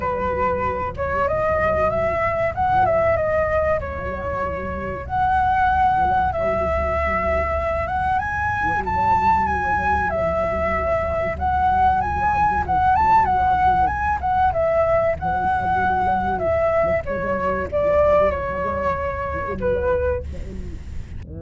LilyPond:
\new Staff \with { instrumentName = "flute" } { \time 4/4 \tempo 4 = 95 b'4. cis''8 dis''4 e''4 | fis''8 e''8 dis''4 cis''2 | fis''2 e''2~ | e''8 fis''8 gis''4 a''4 gis''4 |
e''2 fis''4 gis''4 | fis''8 a''8 fis''4 gis''8 fis''8 e''4 | fis''2 e''4 cis''4 | d''4 cis''2 b'4 | }